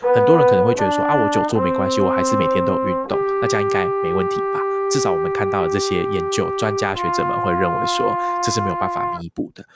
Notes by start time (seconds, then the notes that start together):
0.02 B3
0.77 D4
1.55 C4
3.08 G4
6.94 F4